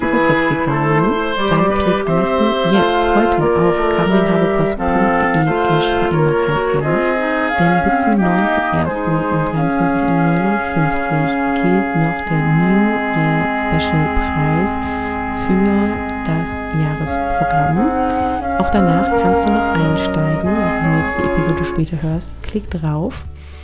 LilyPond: <<
  \new Staff \with { instrumentName = "flute" } { \time 4/4 \tempo 4 = 88 b'4 c''4 d''4 e''4 | f''4 d''4 e''4 f''4~ | f''4 cis''4 dis''4 f''4 | dis''4 c''4 f''2~ |
f''2 dis''2~ | dis''1~ | dis''4 f''4 fis''4 f''4~ | f''4 dis''4. cis''4. | }
  \new Staff \with { instrumentName = "oboe" } { \time 4/4 gis'4 a'8 c''4 b'8 c''4~ | c''4 ais'2 a'4 | c''4 ais'4 gis'2 | g'4 gis'2.~ |
gis'1~ | gis'1~ | gis'1 | ais'2 gis'2 | }
  \new Staff \with { instrumentName = "clarinet" } { \time 4/4 e'2 g'2 | f'2 g'4 c'4 | f'4. fis'8 f'8 dis'8 cis'8 c'8 | ais4 dis'4 cis'2~ |
cis'2 c'2~ | c'1~ | c'4 cis'4 dis'4 cis'4~ | cis'2 c'4 f'4 | }
  \new Staff \with { instrumentName = "bassoon" } { \time 4/4 e4 a4 g4 c'4 | a4 ais8 a8 g4 f4 | a4 ais4 c'4 cis'4 | dis'4 gis4 cis'2 |
cis2 gis2~ | gis1~ | gis4 cis'4 c'4 cis'8 c'8 | ais8 gis8 fis4 gis4 cis4 | }
>>